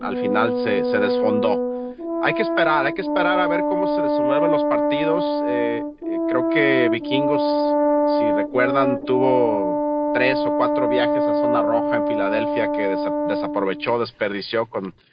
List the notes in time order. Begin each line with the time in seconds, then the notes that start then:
0.00 B3
1.99 E4
2.96 D4
6.01 E4
7.00 D4
8.50 C#4
9.01 D4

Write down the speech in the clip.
al final se, se desfondó. Hay que esperar, hay que esperar a ver cómo se desenvuelven los partidos. Eh, eh, creo que Vikingos, si recuerdan, tuvo tres o cuatro viajes a zona roja en Filadelfia que desaprovechó, desperdició con